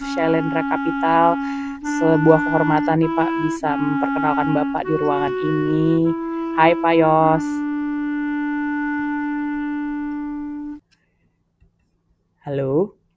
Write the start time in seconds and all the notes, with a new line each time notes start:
0.00 C#4
1.81 D4
2.98 E4
3.60 C#4
4.81 F#4
6.01 E4
7.16 D4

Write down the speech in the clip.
Shailendra Capital. Sebuah kehormatan nih Pak bisa memperkenalkan Bapak di ruangan ini. Hai Pak Yos. Halo,